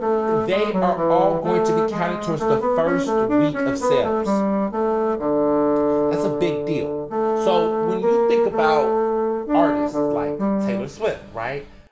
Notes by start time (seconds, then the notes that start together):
0.00 A3
0.50 G#3
0.72 F#3
0.95 E3
1.42 A3
1.89 G#3
2.39 A3
2.60 B3
2.84 C#4
3.05 A3
3.28 D4
3.53 C#4
3.80 B3
4.02 A3
4.24 G3
4.71 A3
5.19 D3
7.09 A3
8.00 A#3
8.51 A3
9.46 D4
9.91 D3
10.38 G3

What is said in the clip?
they are all going to be counted towards the first week of sales. That's a big deal. So when you think about artists like Taylor Swift, right?